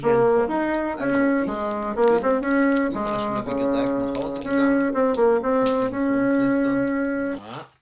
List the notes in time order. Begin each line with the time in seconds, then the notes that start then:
0.02 A#3
0.48 D#4
0.99 C#4
1.46 G#3
1.95 A#3
2.22 C4
2.41 C#4
2.94 G#3
3.44 C#3
4.43 C#4
4.93 C4
5.15 A#3
5.42 C4
5.91 C#4